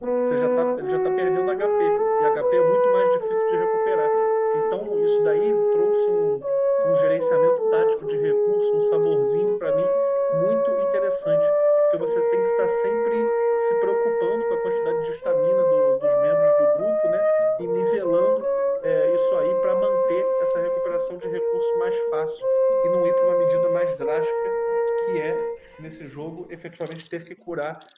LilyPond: \new Staff \with { instrumentName = "horn" } { \time 4/4 \tempo 4 = 75 b4 fis'4 gis'8 a'8 b'4 | a'2 gis'2 | cis''4 b'8 a'8 gis'2 | cis''2 d''4 ais'4~ |
ais'2. c''4 | d''4 dis''4 ais'8 c''8 cis''8 c''8~ | c''2~ c''8 ais'4. | c''2 ais'2 | }